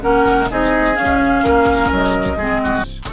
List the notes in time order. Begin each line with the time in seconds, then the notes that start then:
0.00 A#3 C#4 A#4 F#5
0.50 C4 D#4 G#4 D#5
0.94 C#4 F5
1.42 A#3 A#4
1.91 F#3 D#5
2.36 G#3 C4 G#4
2.63 F#4